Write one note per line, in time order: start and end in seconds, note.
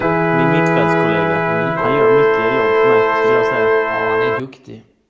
0.00 1.76 E3
0.00 4.40 E4
0.00 1.75 G#4
0.00 1.76 B4
1.76 4.40 A3
1.76 4.40 A4
1.76 4.40 C5